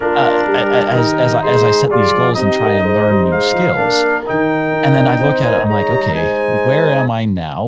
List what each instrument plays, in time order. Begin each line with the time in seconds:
0.00 tuba A#3, trombone D4, horn F4, trumpet A#4
0.46 tuba G3, horn G4
0.91 tuba D#3, trombone D#4
1.42 tuba G#3, horn G#4, trumpet C5
1.89 tuba G3, trombone F4, trumpet D5
2.12 tuba F3
2.33 tuba C4, trombone D#4, horn G4, trumpet D#5
2.61 tuba A#3
2.81 tuba G#3, horn C5
3.09 tuba G3
3.31 tuba G#3, trumpet F5
3.53 tuba F3
3.76 tuba A#3, trombone D4, horn A#4
4.26 tuba D#3, trombone D#4, trumpet G5
4.71 tuba D#4
4.96 tuba D4
5.19 tuba C4, horn C5
5.41 tuba A#3, trumpet G#5
5.66 tuba G#3, horn C#5, trumpet A#5
5.88 tuba G3
6.13 tuba G#3, horn C5, trumpet G#5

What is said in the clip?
uh, as as I as I set these goals and try and learn new skills. And then I look at it, I'm like, okay, where am I now?